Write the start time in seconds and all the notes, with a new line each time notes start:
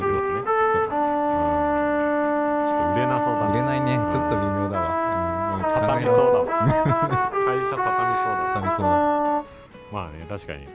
0.00 G4
0.46 A4
0.90 D4
4.73 E4
5.59 D#4
6.04 B3
6.47 E4
6.68 D#4
6.87 E4
7.10 F#4
7.32 G4
7.76 F#4
8.63 E4
8.80 D4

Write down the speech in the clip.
うってことね。そう。うん。ちょっと売れなそうだな。売れないね。うん。ちょっと微妙だわ、うん、もう考え畳みそうだわ。会社畳みそうだわ。畳みそうだ。まあね確かに。